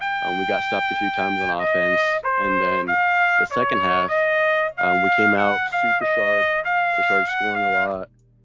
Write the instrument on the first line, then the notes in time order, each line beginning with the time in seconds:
trumpet
0.00 G5
1.58 D#5
2.23 C5
2.87 F5
3.50 C#5
4.08 D#5
4.77 F5
5.38 F#5
5.71 F5
6.01 D#5
6.64 F5
7.27 F#5
7.55 F5